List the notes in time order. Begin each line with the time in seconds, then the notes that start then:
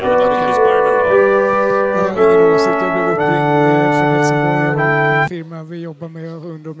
0.00 B3 F#4 B4 D5
0.54 A3
1.08 G3 G4
2.14 A3 C#4 A4 E5
3.15 D3 D4 F#5
4.76 E4 G5